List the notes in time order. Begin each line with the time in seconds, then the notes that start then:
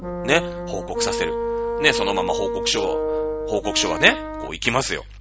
0.00 F3
0.92 A#3
2.71 D#3
3.61 D#4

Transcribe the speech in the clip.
ね。報告させる。ね。そのまま報告書を、報告書はね、こう行きますよ。